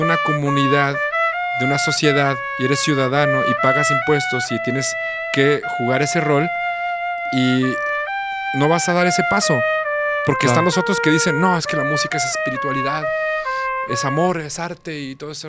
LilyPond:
\new Staff \with { instrumentName = "trumpet" } { \time 4/4 \tempo 4 = 134 d''4 cis''4 d''8 e''8 f''4~ | f''8 e''8 cis''2 d''4 | e''4 fis''4 e''2~ | e''8 f''2.~ f''8~ |
f''4 d''4 g''2 | f''4 dis''4 d''4 c''4 | ais'2 d''4 f''8 dis''8 | cis''4 dis''4 c''4 cis''4 | }